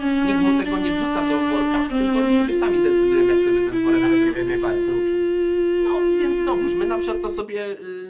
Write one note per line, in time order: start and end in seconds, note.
0.00 0.62 C#4
0.65 1.89 D4
1.90 2.47 C4
2.47 3.71 F4
3.71 4.33 E4
4.35 7.41 F4